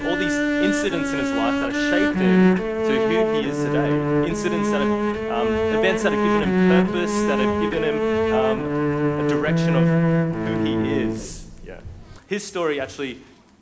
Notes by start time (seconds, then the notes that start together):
0.00 D4
0.89 C#4
1.70 D4
2.14 F#3
2.57 A3
3.45 D3
4.29 G#3
5.15 A3
6.00 G#3
6.44 F#3
6.85 G#3
7.74 A3
8.57 D3
9.46 E3
10.32 A2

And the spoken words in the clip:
All these incidents in his life that have shaped him to who he is today. Incidents that have, um, events that have given him purpose, that have given him um, a direction of who he is. Yeah. His story actually